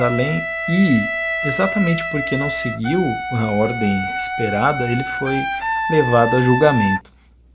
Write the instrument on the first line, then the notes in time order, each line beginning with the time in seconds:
trumpet
0.00 E5
2.84 F#5
5.25 G5
5.60 A5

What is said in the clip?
além e exatamente porque não seguiu a ordem esperada, ele foi levado a julgamento.